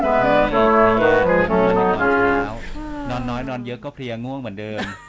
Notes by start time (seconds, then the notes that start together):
0.00 G#3 B3 B4 E5
0.23 D5
0.50 A3 E4 C#5
0.97 D#3 F#4 B4
1.23 F3 G#3 G#4
1.46 F#3 A3 C#4 A4
1.72 B3 D#4
1.96 C#3 C#4 F4 G#4